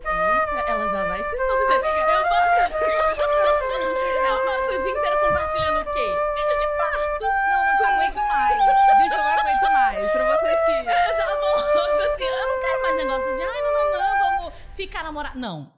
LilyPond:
\new Staff \with { instrumentName = "flute" } { \time 4/4 \tempo 4 = 133 dis''4 d''2 c''4 | dis''4 f''4 dis''4 d''4 | c''2. d''4 | dis''4 d''2. |
g''2 gis''4 g''4 | gis''4 g''4 dis''4 e''4 | f''8 e''8 d''2 c''4~ | c''2 d''4 g''4 | }